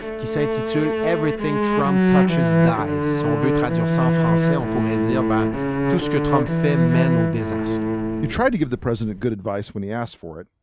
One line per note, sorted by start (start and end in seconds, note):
0.00 1.38 A3
1.38 1.84 G#3
1.84 2.28 F#3
2.28 2.74 E3
2.77 3.68 D3
3.68 4.61 E3
4.62 5.53 A2
5.53 5.99 C#3
6.00 6.46 D3
6.47 7.38 E3
7.38 8.30 A2